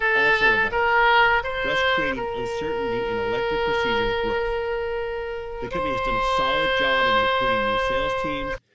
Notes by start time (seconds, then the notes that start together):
0.00 A4
0.71 A#4
1.43 C5
2.16 A#4
5.71 C5